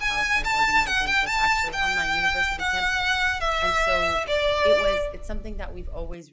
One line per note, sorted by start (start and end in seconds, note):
0.00 0.43 G#5
0.44 0.86 A5
0.86 1.06 F#5
1.06 1.26 G5
1.26 1.69 A5
1.72 2.58 G5
2.59 3.40 F#5
3.40 4.26 E5
4.27 5.13 D5